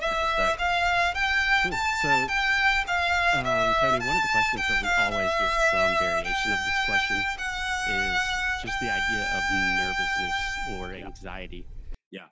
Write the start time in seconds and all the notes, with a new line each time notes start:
0.00 E5
0.58 F5
1.14 G5
1.71 A5
2.27 G5
2.87 F5
3.44 E5
4.00 A5
4.57 G5
4.83 F5
5.10 E5
6.24 G5
7.38 F#5
8.66 G5